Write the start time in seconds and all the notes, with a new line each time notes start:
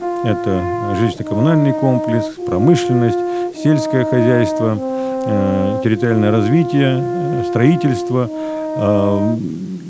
0.00 F4
1.17 D#4
2.37 F4
3.53 D#4
4.71 C4
5.89 F4
8.21 D#4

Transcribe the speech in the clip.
это жилищно-коммунальный комплекс, промышленность, сельское хозяйство, э, территориальное развитие, э, строительство. Э,